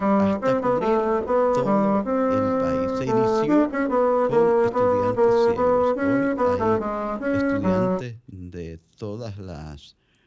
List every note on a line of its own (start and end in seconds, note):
0.00 0.38 G3
0.41 0.61 C4
0.61 0.80 B3
0.80 1.21 A3
1.26 1.64 B3
1.64 2.04 G3
2.04 3.06 C4
3.06 3.46 A3
3.46 3.67 D4
3.72 3.88 C#4
3.88 4.29 B3
4.30 4.71 A#3
4.72 5.13 B3
5.15 5.55 A#3
5.55 5.95 B3
5.95 6.36 C#4
6.37 6.57 B3
6.59 6.79 A3
6.79 7.19 G#3
7.19 7.60 C#4
7.62 8.01 F#3